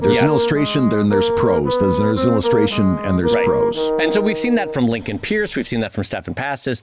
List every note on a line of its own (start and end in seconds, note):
0.00 0.53 A#3
0.54 1.07 G#3
1.09 1.62 A#3
1.64 2.14 B3
2.14 2.41 C4
2.42 2.69 A#3
2.69 3.22 G#3
3.22 3.73 A#3
3.73 4.80 D#3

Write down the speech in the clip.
There's Yes. an illustration, then there's prose. There's there's illustration and there's Right. prose. And so we've seen that from Lincoln Peirce, we've seen that from Stephan Pastis.